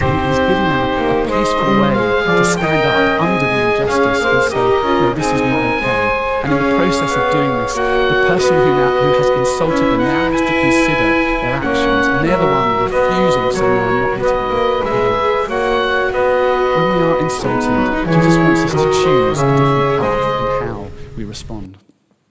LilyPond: <<
  \new Staff \with { instrumentName = "oboe" } { \time 4/4 \tempo 4 = 93 c''2 dis''4 f''4 | g''4 gis''4 f''4 dis''4 | gis''2 f''2 | fis''4 dis''2 e''8 fis''8 |
gis''2 fis''4 e''4 | dis''4 cis''4 dis''4 e''4 | fis''4 dis''2 b'4 | cis''4 dis''4 e''4 dis''4 | }
  \new Staff \with { instrumentName = "saxophone" } { \time 4/4 g'2 c''4. d''8 | dis''2 cis''8 c''8 ais'4 | gis'8 ais'8 c''4 cis''2~ | cis''4 b'2.~ |
b'2 cis''4 ais'4 | b'4 ais'4 b'2 | cis''4 b'2 dis'4 | gis'4 ais'8 c''8 cis''4 c''4 | }
  \new Staff \with { instrumentName = "viola" } { \time 4/4 dis'2. gis'4 | ais'4 gis'2 g'8 f'8 | dis'4 gis'2. | fis'2. e'4~ |
e'2 cis'4 fis'4~ | fis'2. gis'4 | fis'2. b8. dis'16 | e'4 fis'4 gis'2 | }
  \new Staff \with { instrumentName = "double bass" } { \time 4/4 c'4. ais8 gis8 g8 gis8 f8 | dis'8 cis'8 c'8 gis8 cis'8 ais8 dis'8 cis'8 | c'4 gis4 cis'4 b4 | ais4 b2 cis'8 dis'8 |
e'2 ais4 fis4 | b4 fis4 b8 ais8 gis4 | ais4 b2 gis8 fis8 | e4 dis4 cis4 gis4 | }
>>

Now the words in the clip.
He, he's giving them a, a peaceful way to stand up under the injustice and say, no, this is not okay. And in the process of doing this, the person who, now, who has insulted them now has to consider their actions. And they're the one refusing to say, no, I'm not hitting you again. When we are insulted, Jesus wants us to choose a different path in how we respond.